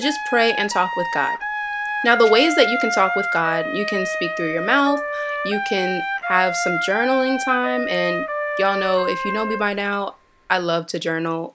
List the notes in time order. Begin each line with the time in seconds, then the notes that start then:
0.00 G#5
0.70 A#5
1.39 G#5
2.07 F5
3.43 D#5
4.84 D5
5.50 G5
6.22 F5
6.89 G5
7.62 D#5
8.27 D5
8.97 C5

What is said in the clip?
just pray and talk with God. Now, the ways that you can talk with God, you can speak through your mouth, you can have some journaling time. And y'all know, if you know me by now, I love to journal.